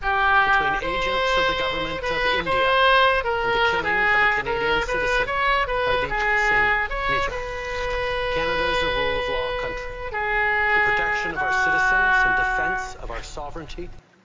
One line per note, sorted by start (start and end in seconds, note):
0.02 0.81 G4
0.81 2.02 C5
2.02 2.42 B4
2.45 3.24 C5
3.24 3.83 A#4
3.83 4.44 G#4
4.45 4.86 A#4
4.87 5.26 B4
5.26 5.67 C#5
5.67 6.07 B4
6.09 6.89 G#4
6.89 7.30 C#5
7.30 10.12 B4
10.12 11.33 G#4
11.35 12.97 F#4